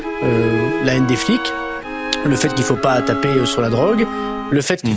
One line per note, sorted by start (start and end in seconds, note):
0.00 1.82 E4
0.00 0.91 E4
0.00 0.93 G#4
0.00 0.92 G#5
0.91 1.82 A#3
0.91 1.81 C#5
0.91 1.82 F#5
1.81 2.74 C4
1.81 2.72 D#4
1.81 4.54 G#4
1.81 2.28 G#5
2.29 2.74 F#5
2.72 3.63 C#4
2.72 3.62 C#4
2.72 3.65 E5
3.62 4.53 G#3
3.62 4.54 C4
3.62 4.54 D#5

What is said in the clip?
la haine des flics, le fait qu'il ne faut pas taper sur la drogue, le fait qu'il mm.